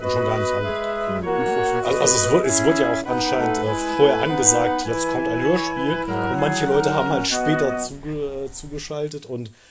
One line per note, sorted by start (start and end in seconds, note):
0.00 0.61 B3
0.00 0.60 F#4
0.00 1.21 B4
0.00 0.61 D#5
0.60 1.24 G#3
0.60 1.21 G#4
0.60 1.22 E5
1.21 1.82 A#3
1.21 2.44 F#4
1.21 1.82 C#5
1.21 1.82 F#5
1.82 2.43 B3
1.82 2.42 B4
1.82 2.42 D#5
2.42 3.04 C#4
2.42 3.03 E4
2.42 3.03 G#4
2.42 3.03 E5
3.03 3.35 B3
3.03 3.64 D#4
3.03 5.44 B4
3.03 3.64 F#5
3.36 3.65 A3
3.64 3.96 G#3
3.64 4.24 E4
3.64 4.25 G#5
3.98 4.26 A3
4.24 4.84 B3
4.24 4.85 D#4
4.24 4.84 F#5
4.84 6.05 E3
4.84 6.67 E4
4.84 6.05 G#5
5.44 5.74 C#5
5.76 6.06 B4
6.06 7.27 F#3
6.06 6.36 A#4
6.06 7.29 F#5
6.37 6.67 G#4
6.67 6.97 D#4
6.67 7.29 A#4
6.98 7.29 C#4
7.27 7.88 B2
7.27 7.89 B3
7.27 7.90 F#4
7.27 7.90 D#5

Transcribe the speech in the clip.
und schon gar nicht alle. Kann man Mhm. gut vorstellen. Also, also es, wurde, es wurde ja auch anscheinend äh, vorher angesagt, jetzt kommt ein Hörspiel und manche Leute haben halt später zuge, äh, zugeschaltet und